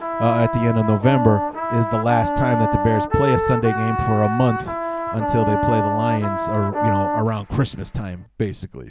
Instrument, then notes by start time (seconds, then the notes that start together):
trombone
0.00 E4
1.01 D4
1.54 E4
2.07 D4
3.10 A4
3.63 F#4
4.66 E4
5.18 D4
6.20 E4
6.73 D4